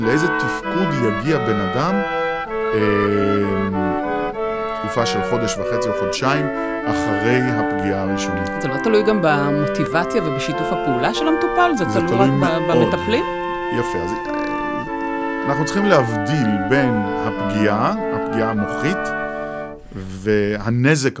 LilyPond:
<<
  \new Staff \with { instrumentName = "flute" } { \time 4/4 \tempo 4 = 97 b'4 e''4 fis''4 g''4 | e''2 fis''4 e''4 | fis''8 e''8 d''4 e''4 fis''4~ | fis''4 b'4 c''4 d''4 |
e''4 f''4 g''2 | a''1~ | a''4. g''8 fis''2 | e''2 d''2 | }
  \new Staff \with { instrumentName = "oboe" } { \time 4/4 fis'4 b'8 cis''8 dis''4 e''4 | cis''8 d''8 e''8 cis''8 a'8 b'8 cis''4~ | cis''4 b'4 a'2~ | a'4 g'2 b'4 |
c''2 d''4 c''4~ | c''2. d''4 | a'2. b'4~ | b'4 a'8 g'8 fis'2 | }
  \new Staff \with { instrumentName = "clarinet" } { \time 4/4 dis'4 e'4 a'4 b'4 | a'4. g'8 fis'8 gis'8 a'4 | ais'4 fis'8 g'8 fis'8 e'8 d'4~ | d'2 e'4 g'4~ |
g'4 f'2 e'4 | f'1 | e'2 d'2~ | d'4 cis'4 a2 | }
  \new Staff \with { instrumentName = "bassoon" } { \time 4/4 a4 g4 fis4 e4 | a8 b8 cis'8 a8 d'4 a4 | fis4 b4 cis'4 d'4 | d4 g4 c4 g4 |
c'4 a4 ais4 c'4 | f2 f'4 d'4 | cis'2 d'8 cis'8 b8 a8 | g4 a4 d2 | }
>>